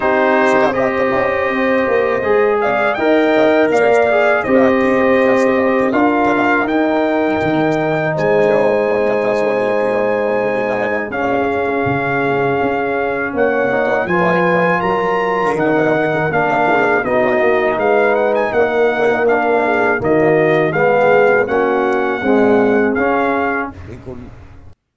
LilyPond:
<<
  \new Staff \with { instrumentName = "trumpet" } { \time 4/4 \tempo 4 = 81 c''4 dis''2~ dis''8 f''8 | g''4 f''4 dis''2 | f''4 g''2 gis''4~ | gis''2. f''4~ |
f''2 fis''4 gis''4 | ais''4 fis''4 f''4 dis''4 | f''8 fis''16 gis''16 fis''4 f''4 dis''4 | f''4 fis''2 f''4 | }
  \new Staff \with { instrumentName = "horn" } { \time 4/4 g'4 c''2~ c''8 d''8 | dis''4 d''4 c''2 | ais'2. c''4~ | c''2. gis'4~ |
gis'2 cis''4 b'4 | ais'2~ ais'8 gis'8 fis'4 | b'4 ais'4. gis'8 fis'4 | gis'4 fis'4 gis'2 | }
  \new Staff \with { instrumentName = "trombone" } { \time 4/4 dis'4 g'2 gis'4 | ais'4. gis'8 g'2 | f'4 dis'2.~ | dis'2. cis'4~ |
cis'2~ cis'8 dis'8 f'4~ | f'4 dis'4 d'4 dis'4~ | dis'2 d'4 ais4 | b4 cis'4 gis4 cis'4 | }
  \new Staff \with { instrumentName = "tuba" } { \time 4/4 c'4. cis'8 c'8 ais8 gis4 | dis'4 ais4 c'2 | d'4 dis'4 dis4 gis4~ | gis2. cis'4 |
cis4 cis'4 ais4 f4 | fis4 dis4 ais4 b8 ais8 | gis4 ais2 dis4 | gis4 ais4 c'4 cis'4 | }
>>